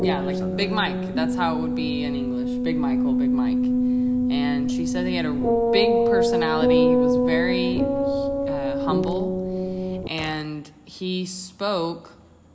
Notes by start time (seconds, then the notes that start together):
0.00 F#3
1.13 B3
5.44 A#3
6.59 B3
7.77 C#4
8.89 F#3